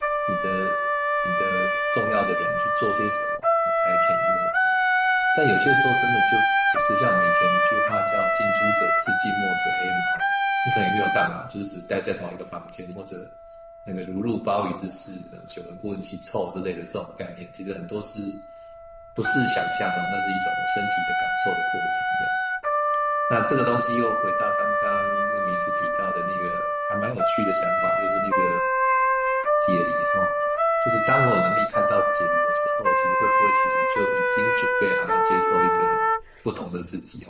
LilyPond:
\new Staff \with { instrumentName = "trumpet" } { \time 4/4 \tempo 4 = 53 d''2. e''4 | fis''4 g''4 d''4 e''4 | fis''4 g''4 e''2~ | e''1~ |
e''4 fis''2. | d''1 | e''4 c''4 d''4 e''4 | d''4 c''4 b'4 a'4 | }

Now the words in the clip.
你的你的重要的人去做些什么，才潜移默化。但有些时候真的就不是像我们以前一句话叫“近朱者赤，近墨者黑”嘛，你可能也没有干嘛，就是只待在同一个房间，或者那个如入鲍鱼之肆，久闻不闻其臭之类的这种概念，其实很多是不是想象的，那是一种身体的感受的过程，对。那这个东西又回到刚刚又明师提到的那个还蛮有趣的想法，就是那个解离哈，就是当我能力看到解离的时候，其实会不会其实就已经准备好要接受一个不同的自己？